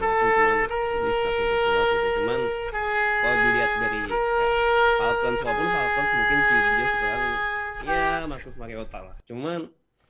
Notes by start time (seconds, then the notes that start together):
0.00 A4
0.69 A#4
2.72 G#4
4.09 A#4
5.45 G#4
7.86 G4